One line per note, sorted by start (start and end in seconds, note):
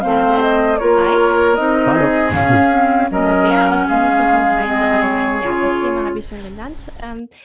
0.00 0.81 A3
0.00 0.78 C4
0.00 0.79 C5
0.00 0.38 F5
0.40 0.78 D#5
0.78 1.58 A#3
0.78 1.56 F4
0.78 1.93 A#4
0.78 1.54 C#5
1.54 2.33 C4
1.54 2.31 D#4
1.54 2.31 D#5
1.93 3.09 G#4
2.31 2.70 C#4
2.31 3.10 C#4
2.31 3.10 F5
2.71 3.09 C4
3.10 3.87 F#3
3.10 4.64 C#4
3.10 3.87 A#4
3.10 3.50 D#5
3.50 3.68 F5
3.68 3.87 F#5
3.87 5.42 G#3
3.87 6.17 G#4
3.87 4.65 F5
4.64 5.41 C4
4.64 5.01 D#5
5.01 6.17 C#5
5.42 6.20 C#3
5.42 6.19 F4